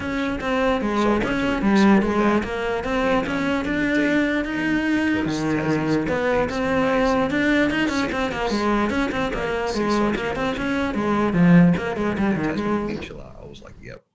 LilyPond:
\new Staff \with { instrumentName = "cello" } { \time 4/4 \tempo 4 = 148 cis'4 c'4 gis4 cis'4 | g4 gis4 ais4 c'4 | cis'4 d'2 dis'4~ | dis'4 dis2 b4 |
c'2 d'4 dis'8 cis'8 | c'8 ais8 gis4 cis'8 c'8 ais4 | gis4 ais8 c'8 cis'4 gis4 | f4 ais8 gis8 g8 dis8 gis4 | }